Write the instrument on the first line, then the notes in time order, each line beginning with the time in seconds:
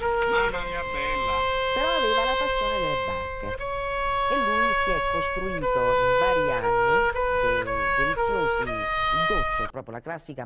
oboe
0.00 A#4
0.52 C5
3.59 C#5
5.61 B4
6.61 A#4
7.14 B4
7.65 C#5
8.16 A#4
8.66 D#5